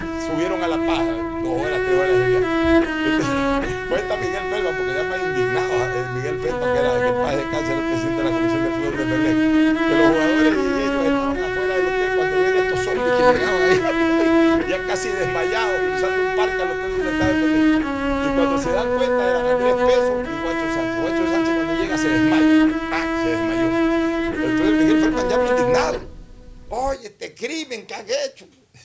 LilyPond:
\new Staff \with { instrumentName = "cello" } { \time 4/4 \tempo 4 = 74 e'2 fis'4 e'8 dis'8 | cis'8 fis'2.~ fis'8 | b4 e'2 dis'4 | e'8 dis'8 cis'4 fis'2 |
b8 fis'8 e'4 fis'2~ | fis'4 dis'4 cis'4 b4~ | b4 e'2 dis'4 | e'2 dis'4 b4 | }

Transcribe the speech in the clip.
subieron a La Paz, dos horas, tres horas de viaje. Entonces, cuenta Miguel Feldman, porque ya más indignado, eh, Miguel Feldman, que era que en paz descanse, era el presidente de la Comisión de Fútbol de Belén, que los jugadores y ellos estaban afuera del hotel cuando ven estos zombies que llegaban ahí, ya casi desmayados, cruzando un parque al hotel donde estaba Belén. Y cuando se dan cuenta eran Andrés Peso y Guacho Sánchez. Guacho Sánchez cuando llega se desmaya. ¡Pac! Se desmayó. Entonces Miguel Feldman llama indignado. Oye, este crimen que han hecho.